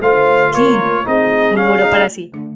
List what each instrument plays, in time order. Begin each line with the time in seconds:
0.00 tuba A3, trombone F4, horn C5, trumpet F5
0.50 tuba A#3, horn A#4, trumpet C#5
1.05 tuba C4, trombone D#4, horn G#4, trumpet D#5
1.55 trombone C#4, tuba C#4, trumpet F5
1.82 trombone D#4